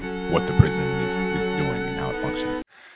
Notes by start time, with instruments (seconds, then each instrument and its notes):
0.00 cello F#3, viola C#4, violin A4 F#5
2.09 cello B3, viola D#4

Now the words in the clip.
what the prison is is doing and how it functions